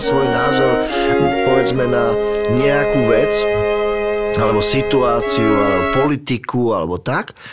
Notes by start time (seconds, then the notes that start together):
0.00 A#3 C#4 A#4 F#5
0.43 C4 D#4
0.88 C#4 F4 G#4 F5
1.31 F#4 A#4
1.75 G#3 G#4 C5 D#5
5.20 C#4 C#5 E5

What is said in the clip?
svoj názor, povedzme na nejakú vec, alebo situáciu, alebo politiku, alebo tak.